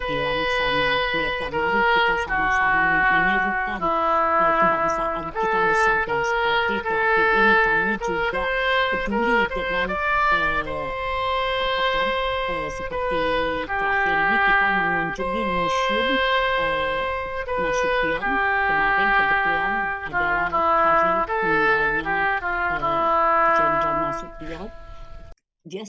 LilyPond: \new Staff \with { instrumentName = "oboe" } { \time 4/4 \tempo 4 = 79 b'2 ais'4 fis'4~ | fis'4 e'2 a'4 | ais'4 a'4. ais'8 c''4 | ais'8 c''8 d''4 c''2~ |
c''4 b'4 g'2 | c''2. b'4 | g'2~ g'8 f'8 e'4 | a'4 g'8 f'8 e'2 | }